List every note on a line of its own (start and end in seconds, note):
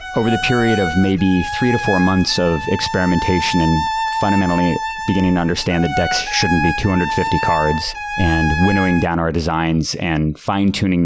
0.00 1.13 F#5
1.17 2.27 G#5
2.27 5.67 A5
5.69 6.26 F#5
6.26 6.82 G#5
6.82 7.94 A5
7.94 9.06 G#5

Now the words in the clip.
Over the period of maybe three to four months of experimentation and fundamentally beginning to understand that decks shouldn't be 250 cards and winnowing down our designs and fine tuning